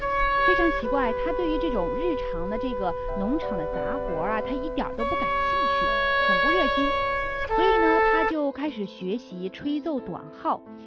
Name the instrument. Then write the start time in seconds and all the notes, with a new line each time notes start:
oboe
0.00 C#5
0.82 B4
4.97 C#5
7.49 A4